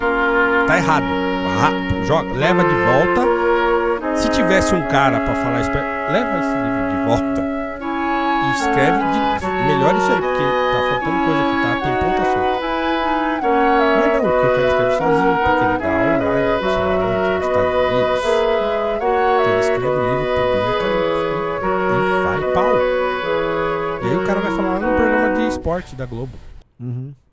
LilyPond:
<<
  \new Staff \with { instrumentName = "flute" } { \time 4/4 \tempo 4 = 75 ais'2. c''4 | cis''4 dis''4 e''2~ | e''4.~ e''16 gis''4 fis''8 gis''8 a''16~ | a''8. gis''2 fis''4 gis''16~ |
gis''8. fis''8 e''8 dis''8 e''8 fis''4 e''16~ | e''16 dis''8 e''4 dis''4 e''4 fis''16~ | fis''16 e''8 dis''4~ dis''16 cis''2 | dis''8 cis''2~ cis''8 b'4 | }
  \new Staff \with { instrumentName = "oboe" } { \time 4/4 f'4 ais'2 a'4 | ais'4 gis'2.~ | gis'4.~ gis'16 cis''4. b'8 cis''16~ | cis''16 ais'8 dis''4 cis''4. b'8.~ |
b'8. cis''4 b'4 ais'4 gis'16~ | gis'16 b'4 ais'8 b'2 cis''16~ | cis''8. b'2~ b'16 ais'4 | b'2 ais'4 fis'4 | }
  \new Staff \with { instrumentName = "clarinet" } { \time 4/4 cis'2. f'4~ | f'4 dis'4 cis'2~ | cis'4.~ cis'16 e'4 cis'4 fis'16~ | fis'4.~ fis'16 e'4 fis'4 e'16~ |
e'16 dis'8 cis'4 fis'4 cis'8 dis'8 e'16~ | e'16 gis'8 fis'2 gis'4 fis'16~ | fis'4.~ fis'16 gis'4~ gis'16 fis'4~ | fis'4 gis'4 fis'8 e'8 dis'4 | }
  \new Staff \with { instrumentName = "bassoon" } { \time 4/4 ais4 fis2 f4 | ais4 c'4 cis'2~ | cis'2~ cis'8. a8 gis8 fis16~ | fis8. b4 cis'4 dis'4 e'16~ |
e'8. ais4 b4 ais8 b8 cis'16~ | cis'8. fis4 b4 ais8 gis8 ais16~ | ais8. b4~ b16 e4 fis4 | b4 e4 fis4 b,4 | }
>>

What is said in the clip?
Tá errado. Ra- joga, leva de volta. Se tivesse um cara pra falar isso, pra- leva esse livro de volta e escreve de, melhor isso aí, porque tá faltando coisa aqui, tá? Tem ponta solta. Mas não, o que o cara escreve sozinho, porque ele dá aula lá em não sei aonde, nos Estados Unidos. Então ele escreve o livro, publica e, e, e vai pau. E aí o cara vai falar lá no programa de esporte da Globo Uhum.